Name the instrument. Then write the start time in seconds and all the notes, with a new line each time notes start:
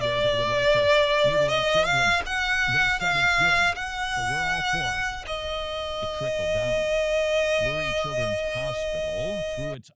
violin
0.00 D5
1.48 D#5
1.84 F5
2.26 F#5
2.99 F5
3.75 F#5
5.26 D#5